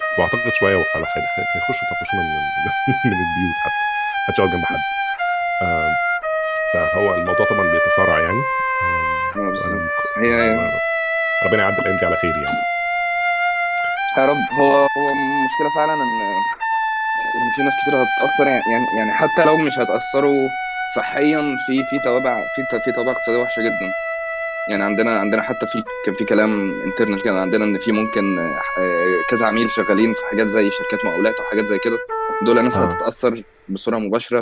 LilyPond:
\new Staff \with { instrumentName = "trumpet" } { \time 4/4 \tempo 4 = 58 dis''4 f''4 g''4 gis''4 | g''4 f''4 dis''4 d''4 | c''4 d''4 e''2 | f''4. g''8 a''4 ais''4 |
a''4 g''4 a''4 fis''4~ | fis''4 e''2.~ | e''4 b'2 cis''4~ | cis''4 b'2 a'4 | }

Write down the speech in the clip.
وأعتقد شوية وخلاص هيخشوا يطفشونا من من البيوت حتى محدش يقعد جنب حد. فهو الموضوع طبعا بيتسارع يعني. مق... هي. ربنا يعدي الأيام دي على خير يعني. يا رب. هو هو مشكلة فعلا إن إن في ناس كتير هتتأثر يعني يعني يعني حتى لو مش هيتاثروا صحيا في في توابع في في توابع اقتصادية وحشة جدا. يعني عندنا عندنا حتى في كان في كلام انترنال كده عندنا إن في ممكن آه، كذا عميل شغالين في حاجات زي شركات مقاولات أو حاجات زي كده. دول ناس آه. هتتأثر بصورة مباشرة